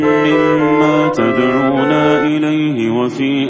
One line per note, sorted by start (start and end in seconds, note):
0.00 0.57 A3
0.00 0.29 A4
0.00 0.30 C5
0.00 0.57 E5
0.29 0.57 G4
0.29 0.58 B4
0.57 1.15 D4
0.57 1.16 F4
0.57 0.87 A4
0.57 1.14 F5
0.87 1.14 B4
1.14 1.74 C4
1.14 1.74 G4
1.14 2.28 C5
1.14 1.73 E5
1.74 2.02 B3
1.74 2.28 A4
1.74 2.28 F#5
2.02 2.28 A3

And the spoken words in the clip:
مما تدعونا إليه وفي